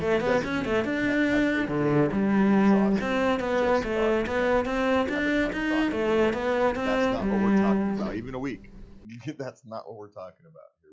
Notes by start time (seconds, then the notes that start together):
0.00 A3
0.20 B3
0.44 C#4
0.64 A3
0.84 D4
1.68 D3
2.11 G3
3.00 C4
3.39 B3
3.83 A3
4.26 B3
4.65 C4
5.08 D4
5.52 D#4
5.91 A3
6.33 B3
6.75 C4
7.20 G3